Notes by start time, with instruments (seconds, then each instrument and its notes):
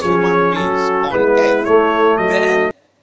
0.00 tuba F3, trombone C#4, horn G#4, trumpet C#5
0.55 tuba F#3, horn F#4, trumpet A4
1.10 tuba G#3, trombone B3, horn E4, trumpet B4
1.65 trombone A3, tuba A3, trumpet C#5
2.17 tuba F#3, horn F#4, trumpet D#5